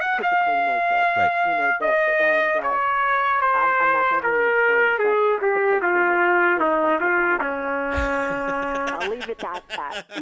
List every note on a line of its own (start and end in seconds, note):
0.00 0.20 F#5
0.22 1.81 F5
1.81 2.61 D#5
2.62 3.41 C#5
3.41 4.21 C5
4.23 4.98 A#4
4.98 5.38 G#4
5.41 5.81 G4
5.81 6.60 F4
6.60 7.00 D#4
7.00 7.40 F4
7.40 9.00 C#4